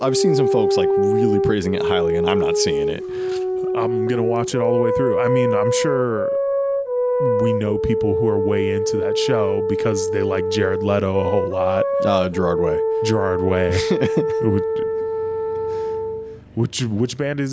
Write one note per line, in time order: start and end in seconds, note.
0.00 1.56 G4
1.60 2.96 G#4
2.96 4.52 F#4
4.52 6.07 B4
6.07 6.85 C#5
6.85 7.63 B4
7.63 11.11 A4
11.11 11.50 B4
11.50 12.28 C#5
12.32 16.41 A4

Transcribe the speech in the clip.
I've seen some folks like really praising it highly, and I'm not seeing it. i'm gonna watch it all the way through i mean i'm sure we know people who are way into that show because they like Jared Leto a whole lot. Uh, Gerard Way. Gerard Way. which, which which band is